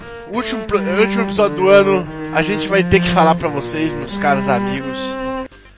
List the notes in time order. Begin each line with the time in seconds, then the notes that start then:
0.00 A#3
0.36 A3
0.68 G3
1.36 D3
2.05 D#3
2.69 F3
3.40 A#2
4.09 G3
4.78 C4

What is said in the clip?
último, último episódio do ano, a gente vai ter que falar pra vocês, meus caros amigos,